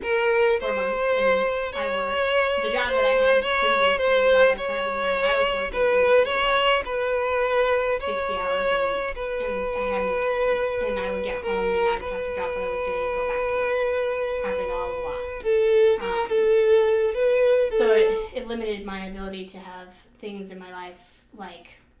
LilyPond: \new Staff \with { instrumentName = "violin" } { \time 4/4 \tempo 4 = 105 ais'4 c''2 cis''4~ | cis''4 c''4 cis''4 c''4 | cis''2 b'4 cis''4 | b'2 cis''2 |
b'1 | ais'4 b'2.~ | b'2. a'4 | ais'8 a'4. b'4 a'4 | }